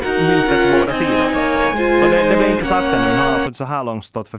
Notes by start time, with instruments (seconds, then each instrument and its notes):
0.00 cello D#4, viola F#4, violin A#4 F#5
0.46 cello C#4, viola F4
0.87 cello C4, viola D#4, violin D#5 G#5
1.33 cello A#3, violin C#5
1.72 cello G#3, viola F4, violin C5
2.16 viola D#4
2.61 cello A#3, viola C#4, violin C#5 F#5